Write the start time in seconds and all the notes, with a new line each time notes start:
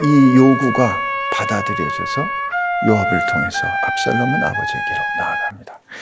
0.00 C#5
2.51 F5
3.52 G5
4.52 G#5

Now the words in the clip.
이 요구가 받아들여져서 요압을 통해서 압살롬은 아버지에게로 나아갑니다.